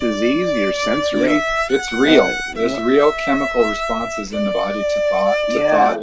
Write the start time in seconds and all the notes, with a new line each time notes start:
0.00 D5
1.27 E5
1.69 F#5
2.55 E5
4.32 D5